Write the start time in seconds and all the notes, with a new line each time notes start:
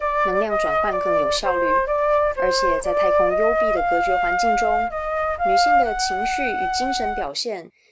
0.00 D5
0.48 D#5
0.92 D5
1.43 C5
1.86 D5
2.36 C5
2.84 D5
3.30 D#5
3.76 F5
4.90 D#5
5.38 F5
5.84 F#5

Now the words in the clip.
能量转换更有效率，而且在太空幽闭的隔绝环境中，女性的情绪与精神表现